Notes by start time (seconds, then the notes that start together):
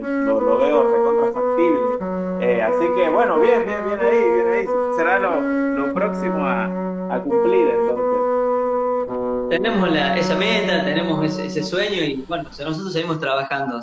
0.00 C#4
0.37 B3
0.70 A#3
1.32 B3
1.99 F#3
2.64 B3
3.33 A#3
3.64 G#3
3.98 A#3
4.64 B3
5.28 C#4
5.94 F#3
7.28 A#3
7.94 B3
9.06 B2
9.75 F#3